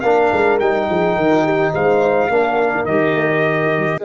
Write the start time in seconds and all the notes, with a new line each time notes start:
0.00 A#3 D4 A#4 F5
0.32 G#3
0.59 G3 D#4 G5
0.89 F3 G#4
1.15 D#3 A#4
1.43 G4
1.73 G#3 C5 F5
2.29 A#3 D4 A#4
2.84 D#3 G4 D#5